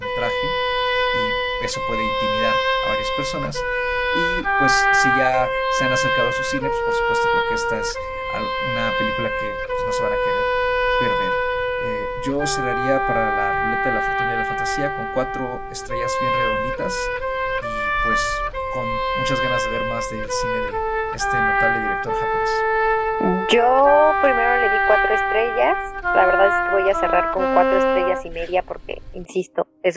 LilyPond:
\new Staff \with { instrumentName = "oboe" } { \time 4/4 \tempo 4 = 68 b'2 c''2 | b'4 g'4 c''4. ais'8~ | ais'4 c''2 b'4~ | b'2 g'2~ |
g'2 c''4 b'8 c''8 | d''4 c''2 b'8 a'8 | g'4 a'2 g'4~ | g'4. f'4 e'8 c'4 | }